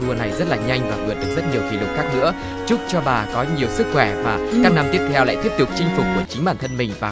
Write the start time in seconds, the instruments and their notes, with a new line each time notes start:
0.00 cello C4, viola D#4, violin G#4 D#5
1.12 viola C#4, cello C#4, violin F5
1.73 cello B3
2.26 cello A#3, violin A#4 F#5
3.42 cello C4, viola D#4, violin G#4
4.52 viola C#4, cello C#4, violin F5
5.12 violin D#5
5.68 cello F#3, violin A#4 F5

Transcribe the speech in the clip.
đua này rất là nhanh và vượt được rất nhiều kỷ lục khác nữa. Chúc cho bà có nhiều sức khỏe và ừ. các năm tiếp theo lại tiếp tục chinh phục của chính bản thân mình và